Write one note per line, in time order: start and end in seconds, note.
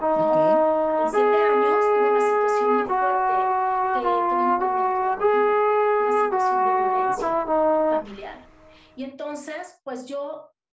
0.00 1.13 D#4
1.13 2.86 G#4
2.88 4.03 F#4
4.03 4.60 F4
4.60 5.17 F#4
5.20 6.31 G#4
6.31 7.17 F#4
7.21 7.46 E4
7.46 8.04 D#4